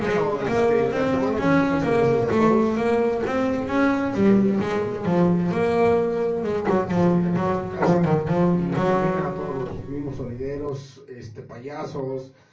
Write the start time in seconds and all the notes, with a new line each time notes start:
0.00 G#3
0.47 A#3
0.91 C4
1.38 C#4
1.82 A#3
2.31 A3
2.76 A#3
3.26 C4
3.68 C#4
4.13 G3
4.60 G#3
5.05 F3
5.51 A#3
6.43 G#3
6.68 F#3
6.90 F3
7.36 F#3
7.85 F3
8.04 D#3
8.27 F3
8.75 F#3